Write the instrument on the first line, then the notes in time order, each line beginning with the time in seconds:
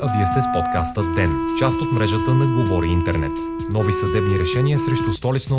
clarinet
0.00 B3
0.96 E4
3.76 F#4
4.71 E4